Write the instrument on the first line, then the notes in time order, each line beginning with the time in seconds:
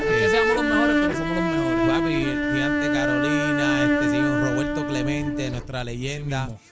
cello
0.00 A4
0.55 D4
1.13 E4
2.21 D4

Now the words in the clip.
No es este, que seamos los mejores, pero somos los mejores. Papi, el gigante Carolina, este señor Roberto Clemente, nuestra leyenda.